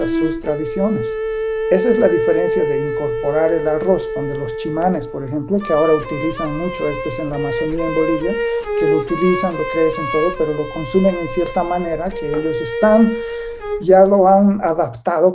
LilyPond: \new Staff \with { instrumentName = "viola" } { \time 4/4 \tempo 4 = 139 e'4 a'2.~ | a'1~ | a'1~ | a'4 d''4 c''8. d''16 c''4~ |
c''4 ais'4 c''4 ais'4 | gis'4 cis''4 c''4 cis''4 | c''1 | ais'2.~ ais'8 gis'8 | }